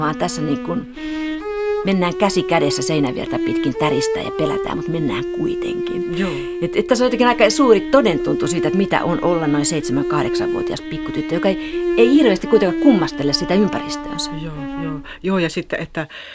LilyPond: \new Staff \with { instrumentName = "viola" } { \time 4/4 \tempo 4 = 128 b2 dis'4 gis'4 | fis'2. e'4 | a'4 g'4 f'2~ | f'2. dis'4~ |
dis'4 f'2 dis'4~ | dis'4 f'2 dis'4~ | dis'4 f'4 e'8 d'8 e'4 | d'2. cis'4 | }